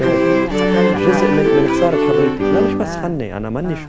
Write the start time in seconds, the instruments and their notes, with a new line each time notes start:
0.00 cello C3, viola E4, violin G4 C5
0.48 cello F#3, viola D4, violin A4 D5
0.72 violin C5
0.95 cello G3, violin G4 B4
1.42 cello C3, viola E4, violin A4
1.68 violin B4
1.77 violin C5
1.90 cello D3, viola D4, violin F#4 A4
2.14 viola C4
2.37 cello G2, viola B3, violin D4 G4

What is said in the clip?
هذا خايف منه عفنا جزء من من خسارة حريتك لا مش بس آه. آه. فني أنا ماني آه.